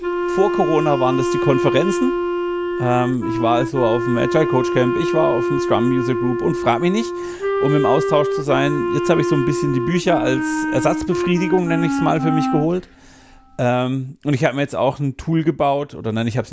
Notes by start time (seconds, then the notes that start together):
0.00 F4
3.17 E4
3.72 F4
7.39 G4
8.46 F4
10.03 D#4
11.08 F4
11.33 D#4
11.61 C#4
12.14 C4